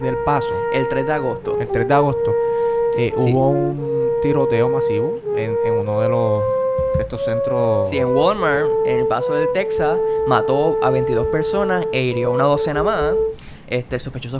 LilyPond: \new Staff \with { instrumentName = "horn" } { \time 4/4 \tempo 4 = 144 ais'2.~ ais'8 gis'8 | g'8 a'8 ais'2~ ais'8 a'8 | f'4 ais'2.~ | ais'8 gis'8 ais'4 c''2~ |
c''4 cis''2 b'4 | a'2 b'4 a'4~ | a'1~ | a'4 b'4 a'8 gis'8 a'4 | }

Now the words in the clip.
del paso. El 3 de agosto. El 3 de agosto. Eh, hubo un tiroteo masivo en, en uno de los de estos centros. Sí, en Walmart, en el paso del Texas, mató a 22 personas e hirió una docena más. Este, el sospechoso